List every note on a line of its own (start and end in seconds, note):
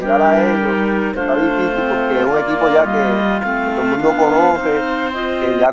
0.00 1.13 G3
0.00 0.59 D4
0.00 1.13 G4
0.00 1.14 A#4
0.60 1.16 D#4
1.14 2.27 A3
1.14 1.72 D4
1.14 4.54 F4
1.14 2.27 C5
1.72 2.26 C4
2.26 3.40 A#3
2.26 2.84 A#3
2.26 2.84 D5
2.84 3.41 G3
2.84 3.41 D#5
3.41 4.00 A3
3.41 3.96 C4
3.41 5.11 F5
3.96 4.55 B3
3.96 4.53 D4
4.54 5.66 C4
4.54 5.12 D#4
4.54 5.66 C5
5.12 5.66 F4
5.12 5.66 D#5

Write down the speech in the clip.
llegar a ellos está difícil porque es un equipo ya que, que todo el mundo conoce, que ya